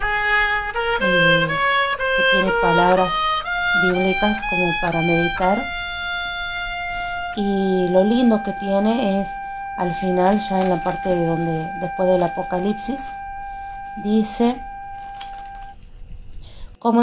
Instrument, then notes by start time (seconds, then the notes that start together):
oboe
0.00 G#4
0.74 A#4
1.00 C5
1.48 C#5
1.98 C5
2.45 A#4
2.96 D#5
3.44 F5
3.93 G5
4.41 G#5
4.91 G5
5.41 F5
7.36 G5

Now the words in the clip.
eh, que tiene palabras bíblicas como para meditar. Y lo lindo que tiene es al final, ya en la parte de donde, después del Apocalipsis, dice cómo